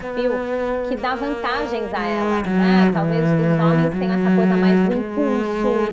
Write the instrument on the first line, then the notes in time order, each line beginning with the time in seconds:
cello
0.01 B3
0.97 A#3
1.95 G#3
2.45 F#3
2.93 E3
3.93 F#3
4.93 G#3